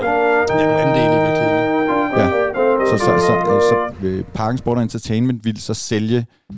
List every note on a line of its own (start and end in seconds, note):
0.00 0.46 A#3
0.00 0.47 D4
0.00 2.10 A#4
0.00 0.47 F5
0.47 1.41 D#3
0.47 1.84 D#4
0.47 2.53 G5
1.41 1.87 D#4
1.87 2.10 D4
1.87 2.10 F4
2.10 2.31 C4
2.10 2.54 G4
2.10 2.31 D#5
2.31 2.54 A#3
2.31 2.54 D5
2.53 2.78 A3
2.53 2.99 C4
2.53 2.75 C5
2.53 2.76 F5
2.75 3.01 G3
2.75 2.98 A#4
2.75 2.99 D#5
2.99 3.44 F3
2.99 3.90 F4
2.99 3.43 A4
2.99 3.22 D5
3.22 3.44 D#5
3.43 3.89 A#3
3.43 3.89 A#4
3.43 3.94 D5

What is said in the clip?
øh, ja, nogle andele i virkeligheden, ikke? Ja, så, så, så, øh, så øh, Parken Sport Entertainment ville så sælge